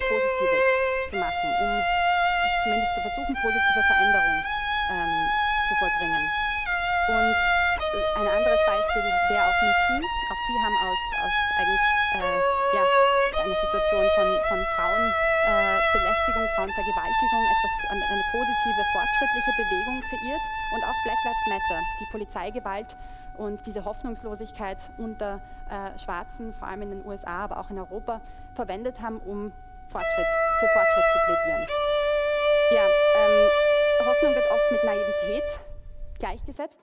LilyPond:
\new Staff \with { instrumentName = "violin" } { \time 4/4 \tempo 4 = 54 c''4 f''2 g''4 | gis''2 f''4 dis''4 | f''4 ais''4 gis''4 cis''4 | dis''4 e''2 a''4 |
gis''2 a''2 | fis''1~ | fis''2. e''4~ | e''8 d''2.~ d''8 | }